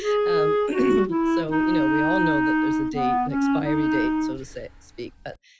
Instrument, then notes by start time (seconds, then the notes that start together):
clarinet
0.00 G#4
0.70 F#4
1.08 E4
1.49 D#4
2.92 B3
3.27 C#4
3.61 D#4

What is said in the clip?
um, so you know we all know that there's a date an expiry date so to say speak but